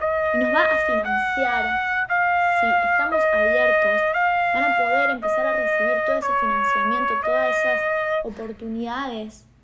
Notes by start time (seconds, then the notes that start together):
0.00 D#5
1.04 F#5
2.08 F5
3.11 D#5
4.13 F5
5.21 D#5
6.21 C#5
7.22 D#5